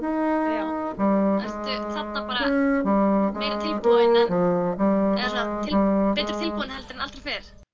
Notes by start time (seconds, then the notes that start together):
0.00 D#4
0.98 G3
1.42 G#3
2.39 C#4
2.84 G3
3.33 G#3
3.82 A#3
4.28 F3
4.77 G3
5.20 G#3
5.70 G3
6.16 G#3